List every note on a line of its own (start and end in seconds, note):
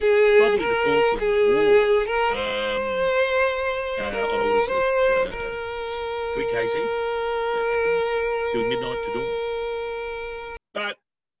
0.01 0.58 G#4
0.58 1.17 A#4
1.19 2.06 G#4
2.06 2.35 A#4
2.35 4.11 C5
4.13 4.68 A#4
4.68 5.26 C5
5.31 10.57 A#4